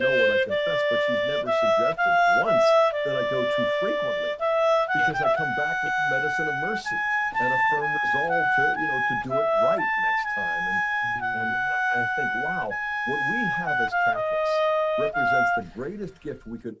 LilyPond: \new Staff \with { instrumentName = "clarinet" } { \time 4/4 \tempo 4 = 123 c''4 d''2 e''4 | f''4 e''4 d''2~ | d''4 e''4 fis''8 g''16 e''16 fis''4~ | fis''2 gis''4 a''4 |
gis''4 fis''4 gis''4 e''4 | a''4 gis''2 fis''4~ | fis''2 gis''2 | fis''8 f''8 dis''2 f''4 | }